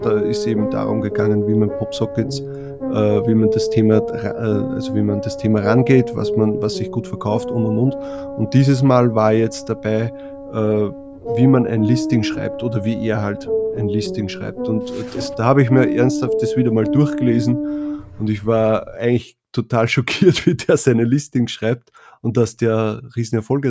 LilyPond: \new Staff \with { instrumentName = "tuba" } { \time 4/4 \tempo 4 = 107 gis4 c'4 gis4 cis'4 | cis4 c'8 ais8 a4 ais4 | c'4 cis'4 ais4 gis4 | fis4 b4 cis'2~ |
cis'1 | ais4 dis'4 cis'2 | a8 gis8 fis4 b4 cis'4 | d'4 a4 d'2 | }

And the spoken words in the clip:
Da ist eben darum gegangen, wie man Popsockets wie man das Thema, äh, also wie man das Thema rangeht, was man, was sich gut verkauft und und und. Und dieses Mal war jetzt dabei, äh, wie man ein Listing schreibt oder wie er halt ein Listing schreibt. Und das, da habe ich mir ernsthaft das wieder mal durchgelesen und ich war eigentlich total schockiert, wie der seine Listings schreibt und dass der Riesenerfolge